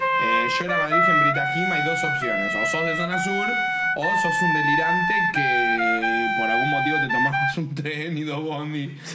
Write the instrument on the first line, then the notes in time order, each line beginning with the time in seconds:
trumpet
0.00 C5
0.67 D5
0.90 E5
1.34 F#5
2.21 E5
3.10 F#5
4.01 A5
5.34 G5
5.78 F5
6.01 G5
7.08 A5
7.32 G5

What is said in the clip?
eh, yo era Madrid en Britajima, hay dos opciones. O sos de zona sur, o sos un delirante que por algún motivo te tomabas un tren y dos bondi